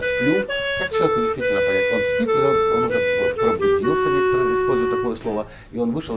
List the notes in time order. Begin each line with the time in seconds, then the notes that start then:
0.00 B4
0.48 C#5
0.91 A4
1.39 B4
2.26 A4
2.89 B4
3.36 A4
3.59 G4
3.81 F#4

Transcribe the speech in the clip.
сплю. Как человеку действительно понять, он спит или он, он уже пробудился, некоторые используют такое слово, и он вышел